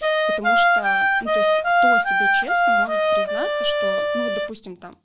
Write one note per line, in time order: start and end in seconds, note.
0.01 0.42 D#5
0.43 0.82 F5
0.82 1.23 G5
1.24 1.63 D#5
1.63 2.04 F5
2.04 2.45 G5
2.47 2.87 F5
2.87 3.26 D#5
3.26 4.49 D5